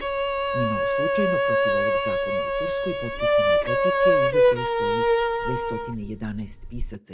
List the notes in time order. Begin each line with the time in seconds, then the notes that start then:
0.00 C#5
3.19 D5
3.66 C#5
4.32 B4
4.55 A#4